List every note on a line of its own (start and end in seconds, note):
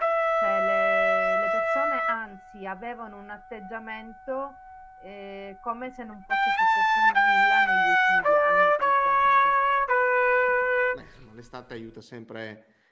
0.00 2.18 E5
2.18 6.30 F#5
6.30 6.57 G5
6.57 7.12 A5
7.14 7.67 G5
7.67 8.22 F#5
8.24 8.79 D5
8.80 9.88 C#5
9.88 10.98 B4